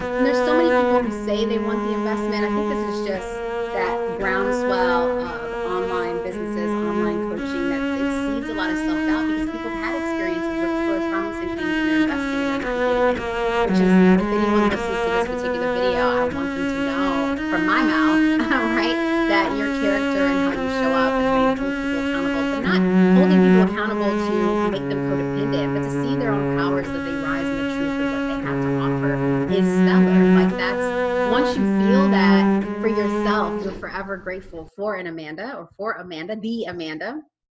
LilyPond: \new Staff \with { instrumentName = "cello" } { \time 4/4 \tempo 4 = 57 b4 gis2 ais4 | b4 ais4 gis4 cis'4 | dis'4 e'2 dis'8 cis'8 | b8 ais8 fis8 gis8 ais8 b4 cis'8~ |
cis'8 dis'4 e'4 cis'4 c'8~ | c'8 cis'4 fis4 gis4 cis8~ | cis4. cis'4. cis4 | fis4 b4 g4 gis4 | }